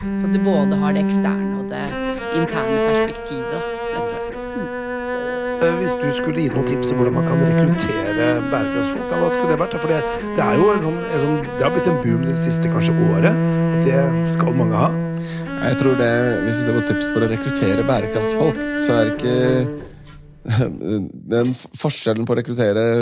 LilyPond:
\new Staff \with { instrumentName = "cello" } { \time 4/4 \tempo 4 = 97 g2. c'8 ais8 | a4 ais2 b4~ | b2~ b8 b,4 e8~ | e8 e'8 dis'8 cis'4 b4 ais8~ |
ais8 gis4 ais4 b4 e8~ | e1~ | e4 cis'4 d'2 | cis'4 a4 d'4 d4 | }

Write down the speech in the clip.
Så du både har det eksterne og det interne perspektivet. Da. Det tror jeg. Eh, hvis du skulle gi noen tips til hvordan man kan rekruttere bærekraftsfolk, da, hva skulle det vært? For det, er jo en sånn, en sånn, det har blitt en boom det siste kanskje året. At det skal mange ha. Ja, jeg tror det, Hvis vi ser på tips for å rekruttere bærekraftsfolk, så er ikke den Forskjellen på å rekruttere